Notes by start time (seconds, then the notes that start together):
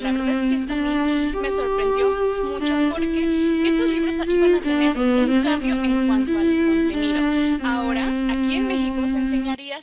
0.00 C4
0.68 D4
1.33 G4
2.60 D4
2.97 E4
4.26 F4
4.64 D4
4.95 B3
5.27 C4
5.43 D4
5.60 C4
6.27 E4
6.93 D4
7.59 C4